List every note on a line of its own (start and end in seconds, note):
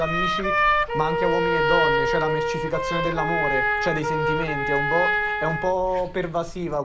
0.00 0.42 D#5
0.42 0.86 D5
0.88 2.72 A#4
2.72 3.15 C5
3.15 4.01 G#4
4.01 4.45 A#4
4.46 5.77 G#4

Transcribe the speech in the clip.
amici, ma anche a uomini e donne, cioè la mercificazione dell'amore, cioè dei sentimenti, è un po', è un po pervasiva